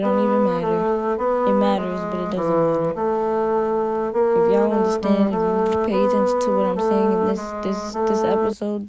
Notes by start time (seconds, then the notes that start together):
0.02 B3
0.61 A3
1.17 B3
1.75 G#3
2.35 E3
2.95 A3
4.12 A#3
4.69 A3
5.02 G3
5.30 A3
5.91 B3
6.75 A3
7.35 G#3
7.93 A3